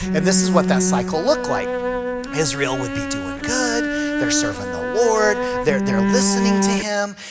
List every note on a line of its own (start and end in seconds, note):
0.01 1.12 F#3
1.12 2.25 B3
2.25 3.39 C#4
3.40 4.53 D4
4.53 5.66 B3
5.66 6.79 G3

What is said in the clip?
And this is what that cycle looked like. Israel would be doing good. They're serving the Lord. They're, they're listening to Him.